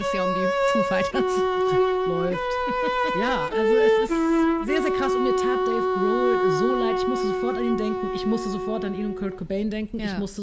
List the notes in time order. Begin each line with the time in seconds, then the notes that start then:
0.00 C#5
1.12 F#4
2.33 B4
3.50 A4
4.09 E4
4.66 F#4